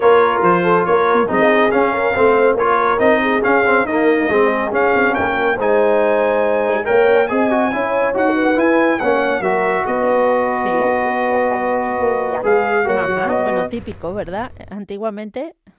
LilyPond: <<
  \new Staff \with { instrumentName = "trumpet" } { \time 4/4 \tempo 4 = 140 cis''4 c''4 cis''4 dis''4 | f''2 cis''4 dis''4 | f''4 dis''2 f''4 | g''4 gis''2. |
g''4 gis''2 fis''4 | gis''4 fis''4 e''4 dis''4~ | dis''1~ | dis''4 f''4 fis''4 dis''4 | }
  \new Staff \with { instrumentName = "horn" } { \time 4/4 ais'4. a'8 ais'4 gis'4~ | gis'8 ais'8 c''4 ais'4. gis'8~ | gis'4 ais'4 gis'2 | ais'4 c''2. |
cis''4 dis''4 cis''4. b'8~ | b'4 cis''4 ais'4 b'4~ | b'1~ | b'2 cis''4. b'8 | }
  \new Staff \with { instrumentName = "trombone" } { \time 4/4 f'2. dis'4 | cis'4 c'4 f'4 dis'4 | cis'8 c'8 ais4 c'4 cis'4~ | cis'4 dis'2. |
ais'4 gis'8 fis'8 e'4 fis'4 | e'4 cis'4 fis'2~ | fis'1~ | fis'4 gis'4 fis'2 | }
  \new Staff \with { instrumentName = "tuba" } { \time 4/4 ais4 f4 ais4 c'4 | cis'4 a4 ais4 c'4 | cis'4 dis'4 gis4 cis'8 c'8 | ais4 gis2. |
ais4 c'4 cis'4 dis'4 | e'4 ais4 fis4 b4~ | b1 | ais4 gis4 ais8 fis8 b4 | }
>>